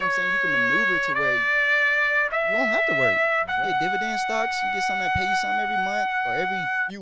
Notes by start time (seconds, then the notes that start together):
0.00 C#5
1.14 D5
2.31 E5
3.47 F#5